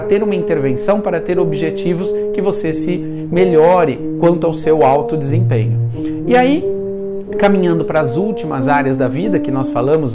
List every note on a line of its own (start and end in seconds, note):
0.00 1.31 G#3
1.32 1.98 G3
1.98 2.64 G#3
2.64 3.30 D#3
3.32 3.95 A#3
3.95 4.61 D#3
4.63 5.27 A#3
5.27 5.93 A#2
5.94 6.23 D#3
6.23 6.56 F3
6.59 7.25 G3
7.28 7.94 G#3
7.95 8.57 A#3
8.57 9.23 C4
9.23 9.87 D4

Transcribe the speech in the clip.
ter uma intervenção, para ter objetivos que você se melhore quanto ao seu alto desempenho? E aí, Caminhando para as últimas áreas da vida, que nós falamos